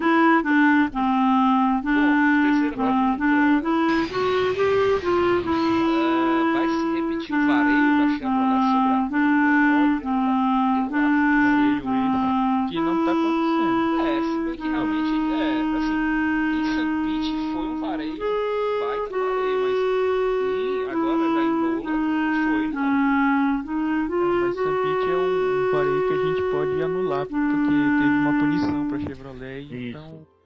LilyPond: \new Staff \with { instrumentName = "clarinet" } { \time 4/4 \tempo 4 = 66 e'8 d'8 c'4 d'4 c'8 d'8 | e'8 fis'8 g'8 f'8 e'2 | d'4 c'4 d'4 c'4 | d'4 c'4 e'2 |
dis'1 | gis'4 fis'2 e'4 | dis'4 cis'4 dis'8 f'8 fis'4~ | fis'2 d'2 | }